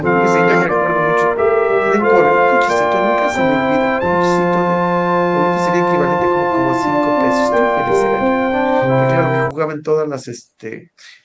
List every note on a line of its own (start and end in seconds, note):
0.00 0.68 F3
0.00 0.68 C4
0.00 0.67 A4
0.00 0.68 F5
0.67 1.35 A#3
0.67 1.36 F4
0.67 2.01 A#4
0.67 1.35 D5
1.36 1.69 A3
1.36 1.99 G4
1.36 2.03 E5
1.69 2.02 G3
1.99 2.67 A3
1.99 3.32 F4
1.99 2.67 C5
1.99 2.69 F5
2.67 3.34 A#3
2.67 3.35 D5
2.67 4.00 G5
3.34 4.01 C4
3.34 4.03 E4
3.34 6.85 C5
4.00 6.19 F3
4.00 8.52 F4
4.00 7.50 A5
6.20 6.50 F4
6.50 6.82 E4
6.82 7.15 D4
6.82 7.86 D5
7.15 7.49 C4
7.51 7.85 A#3
7.51 9.51 G5
7.86 8.19 G3
7.86 8.19 A#4
8.19 8.81 C4
8.19 9.19 C5
8.52 8.85 D4
8.81 9.48 C3
8.88 9.51 E4
9.19 9.51 A#4